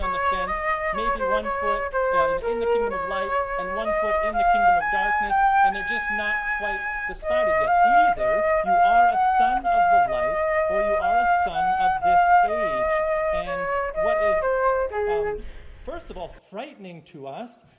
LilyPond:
\new Staff \with { instrumentName = "flute" } { \time 4/4 \tempo 4 = 125 cis''4 dis''4 cis''8 c''8 cis''4 | c''4 ais'4 cis''2 | dis''4 f''4 gis''4 g''4 | gis''2. dis''4 |
f''4 dis''4 f''4 fis''4 | f''4 dis''2 f''4 | fis''4 f''4 dis''2 | cis''4 dis''4 c''4 gis'4 | }